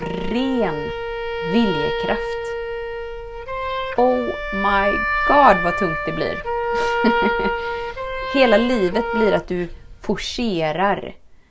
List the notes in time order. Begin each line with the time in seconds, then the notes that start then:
0.00 A#4
3.46 C5
3.96 D5
6.44 A#4
7.96 C5
8.92 A#4